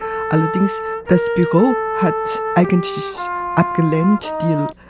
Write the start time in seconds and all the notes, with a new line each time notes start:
0.00 A4
1.06 A#4
1.57 A4
2.62 G4
3.16 F4
4.23 D#4